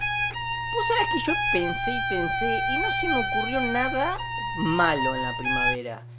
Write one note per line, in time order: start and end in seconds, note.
0.00 0.32 G#5
0.33 1.28 A#5
1.28 1.59 G#5
1.59 4.15 G5
4.18 5.44 A#5
5.44 5.75 G#5